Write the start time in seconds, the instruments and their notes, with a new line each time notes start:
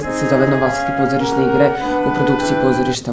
0.00 bassoon C4, clarinet D#4, oboe G#4, flute D#5
0.58 bassoon C#4, clarinet C#4, flute F5
1.18 bassoon A#3, oboe A#4, flute F#5
1.79 bassoon B3, clarinet D4, oboe B4
2.38 bassoon E3, flute G5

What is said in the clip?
se zove Novosadske pozorišne igre u produkciji pozorišta